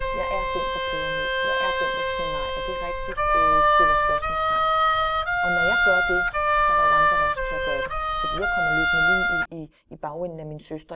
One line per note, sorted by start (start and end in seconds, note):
0.00 3.15 C5
3.16 4.21 D5
4.21 5.25 D#5
5.25 6.31 F5
6.33 7.35 D5
7.35 7.88 C5
7.89 8.41 D#5
8.41 9.45 F5